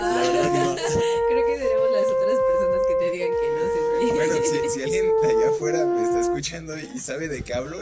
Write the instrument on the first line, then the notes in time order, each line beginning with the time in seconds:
horn
0.00 F4
0.80 A#4
1.60 C5
3.20 A#4
4.82 A4
5.59 F4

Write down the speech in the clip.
Ah. La verdad no. Creo que seremos las otras personas que te digan que no se Bueno, si, si alguien de allá afuera me está escuchando y sabe de qué hablo,